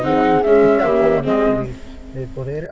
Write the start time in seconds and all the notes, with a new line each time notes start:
0.00 C4 D#4 G#4 F#5
0.43 G#3 C#4 E5
0.83 C#3 A#3 G4
1.22 G#3 C4 G#4 D#5